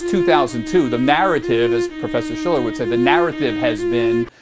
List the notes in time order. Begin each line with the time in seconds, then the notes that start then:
0.00 F4
0.48 D#4
1.42 F4
1.89 D#4
2.82 F4
3.31 D#4
3.77 F4